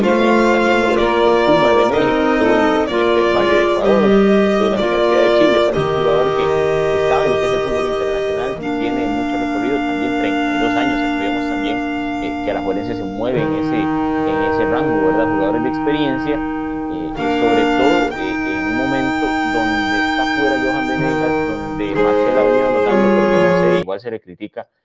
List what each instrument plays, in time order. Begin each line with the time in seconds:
0.00 double bass A3, clarinet F4, saxophone C5, violin F5
0.96 double bass A#3, saxophone A#4, violin D5
1.92 double bass C4, clarinet D#4, violin D#5
2.39 saxophone A4
2.86 double bass A#3, clarinet F4, saxophone A#4, violin D5
3.37 double bass G#3
3.82 double bass G3, clarinet G4, violin D#5
4.76 double bass A#3, clarinet F4, violin D5
5.72 double bass D#3, clarinet G4, violin D#5
8.57 double bass A#3, clarinet D4, violin F5
13.34 double bass D#3, clarinet D#4, violin G5
17.15 double bass A#3, clarinet D4, violin F5
18.10 double bass D#4, clarinet D#4, violin G5
20.97 double bass D#3
21.92 double bass G#3, saxophone G#4, violin C5
22.87 double bass G3, clarinet F4, violin C#5
23.35 double bass F3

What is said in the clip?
viene saliendo de, del Pumas de México, estuvo en Independiente del Valle de Ecuador, estuvo en la Universidad de Chile, o sea, es un jugador que, que sabe lo que es el fútbol internacional, que tiene mucho recorrido, también 32 años, aquí vemos también eh, que la Juelense se mueve en ese, en ese rango, ¿verdad? Jugadores de experiencia, eh, eh, sobre todo en un momento donde está fuera Johan Venegas, donde Marcela ha venido anotando, pero yo no sé, igual se le critica